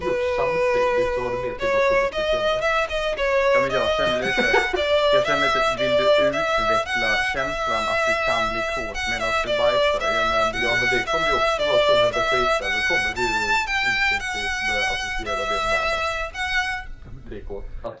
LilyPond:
\new Staff \with { instrumentName = "violin" } { \time 4/4 \tempo 4 = 114 b'2. cis''4 | dis''4 e''8 dis''8 cis''4 dis''4 | fis''4 d''4 e''4 d''4 | e''4 fis''4 e''2~ |
e''4 fis''8 e''8 d''4 e''4 | fis''4 e''4 d''4 e''4 | fis''4 a''4 g''4 fis''4~ | fis''4 e''2 fis''4 | }